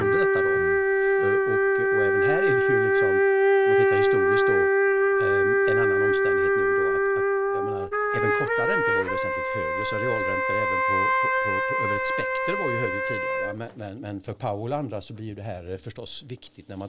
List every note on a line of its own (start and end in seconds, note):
0.00 7.91 G4
7.91 8.47 G#4
8.47 9.04 A#4
9.06 13.58 C5